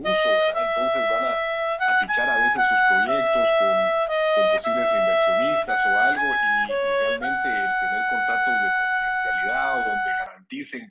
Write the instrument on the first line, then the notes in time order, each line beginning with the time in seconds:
clarinet
0.03 D#5
0.53 E5
1.79 F#5
2.07 G#5
2.56 F#5
3.07 E5
4.08 D#5
4.63 E5
5.66 F#5
6.15 G#5
6.68 C#5
7.20 F#5